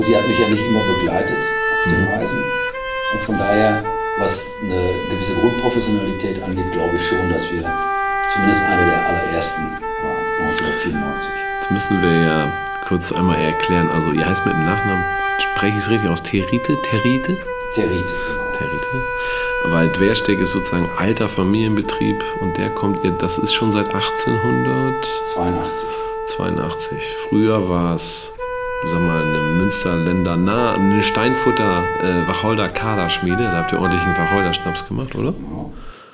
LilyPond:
\new Staff \with { instrumentName = "oboe" } { \time 4/4 \tempo 4 = 55 c''8 b'8 a'4 b'8 c''8 g'8 a'8 | b'2 a'4 g'4~ | g'4 a'4 g'2 | a'4 g'2 c''4 |
b'1 | a'1~ | a'2 b'2 | a'2 g'8 fis'8 g'4 | }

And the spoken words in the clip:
Sie hat mich ja nicht immer begleitet auf den mhm. Reisen. Und von daher, was eine gewisse Grundprofessionalität angeht, glaube ich schon, dass wir zumindest eine der allerersten waren, 1994. Jetzt müssen wir ja kurz einmal erklären, also ihr heißt mit dem Nachnamen, spreche ich es richtig aus, Terite? Terite? Terite, genau. Terite. Weil Dwersteck ist sozusagen alter Familienbetrieb und der kommt, ihr, das ist schon seit 1882. 82. Früher war es, sag mal, eine Münsterländer nah, eine Steinfutter äh, Wacholder Kaderschmiede. Da habt ihr ordentlichen Wacholder Schnaps gemacht, oder? Genau.